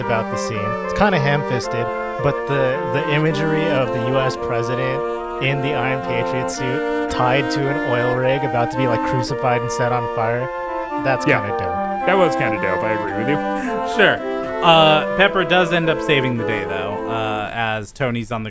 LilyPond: <<
  \new Staff \with { instrumentName = "flute" } { \time 4/4 \tempo 4 = 110 d''2. f''4 | d''4 c''4 ais'4 c''4 | d''4. dis''8 f''2~ | f''2. g''4 |
a''4 ais''2 a''4~ | a''4 g''2 a''4 | g''4 f''4 e''4 d''4 | e''8 d''8 c''4 b'8 a'4. | }
  \new Staff \with { instrumentName = "saxophone" } { \time 4/4 ais'8 c''8 d''8 c''8 ais'4 c''4~ | c''8 ais'8 a'4 g'4 f'4~ | f'2. a'4 | ais'1 |
c''4 d''2 c''4 | d''2 c''2 | b'4 a'4 g'8 a'8 b'4~ | b'4. a'8 gis'4 e'4 | }
  \new Staff \with { instrumentName = "cello" } { \time 4/4 g'4 a'4. g'8 f'4~ | f'4. dis'8 d'4 c'4 | ais2 c'2 | d'4 dis'4 f'4 dis'4~ |
dis'4 f'2.~ | f'2 e'4 f'8 e'8 | d'4 c'8 d'8 e'8 fis'8 g'8 f'8 | e'2 d'8 c'4. | }
  \new Staff \with { instrumentName = "bassoon" } { \time 4/4 g4 fis4 g4 a4 | ais4 f4 g4 a4 | ais2 a4 f4 | ais4 c'4 d'4 dis'4 |
c'4 ais2 f'8 e'8 | d'8 c'8 ais8 g8 c'4 f4 | g4 a8 b8 c'4 g4 | gis4 a4 e4 a,4 | }
>>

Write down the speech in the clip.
about the scene, it's kind of ham-fisted, but the the imagery of the U.S. president in the Iron Patriot suit tied to an oil rig about to be like crucified and set on fire, that's Yeah. kind of dope. That was kind of dope. I agree with you. Sure. Uh, Pepper does end up saving the day, though. Uh, as Tony's on the